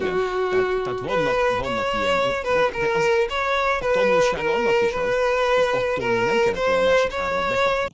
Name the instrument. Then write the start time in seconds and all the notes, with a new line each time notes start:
violin
0.00 F#4
1.08 B4
1.63 C#5
2.44 B4
2.73 A#4
3.29 C#5
3.81 B4
4.37 A#4
4.91 B4
5.99 A#4
6.55 C5
7.10 C#5